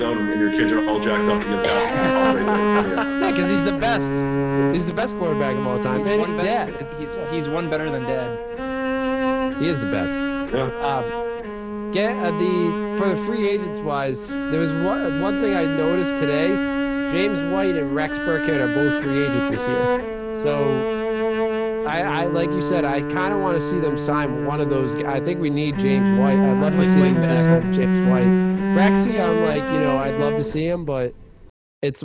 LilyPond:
\new Staff \with { instrumentName = "cello" } { \time 4/4 \tempo 4 = 63 dis'4 gis8 ais8 c'8 gis8 cis'4 | cis4 gis2 ais4~ | ais4 c'4 cis'4 ais4 | gis2. cis'4~ |
cis'2. d'4 | cis'8 b8 a2 d4~ | d2. g4 | fis8 e8 fis4 g8 a8 c'8 a8 | }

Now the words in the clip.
out and, and your kids are all jacked up to get passes from Tom Brady right in front of you. Yeah, because he's the best. He's the best quarterback of all time. He's and one he's better- dead. he- He's he's one better than dead. He is the best. Yeah. Um, get uh, the for the free agents wise, there was one one thing I noticed today. James White and Rex Burkhead are both free agents this year. So, I, I like you said, I kind of want to see them sign one of those. I think we need James White. I'd I'd love like to see White them back. sign James White. Rexy, I'm like, you know, I'd love to see him, but it's